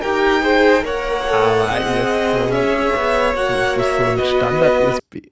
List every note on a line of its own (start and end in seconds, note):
0.00 0.83 D#4
0.00 0.41 G4
0.00 0.41 A#4
0.00 0.84 G5
0.41 0.82 G#4
0.41 0.83 C5
0.82 1.66 A#3
0.82 1.24 A#4
0.82 1.68 C#5
0.82 2.51 F#5
1.28 1.67 A4
1.67 2.48 C4
1.67 3.34 G#4
1.67 2.53 D#5
2.48 2.90 C#4
2.48 4.17 C#5
2.48 3.34 E5
2.95 3.34 B3
3.34 4.17 A#3
3.34 4.99 F#4
3.34 3.77 F#5
3.78 4.16 E5
4.16 4.99 B3
4.16 4.99 B4
4.16 4.99 D#5